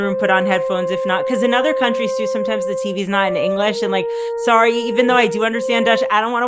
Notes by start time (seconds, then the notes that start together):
0.00 C5
3.09 D5
3.66 A#4
5.52 C5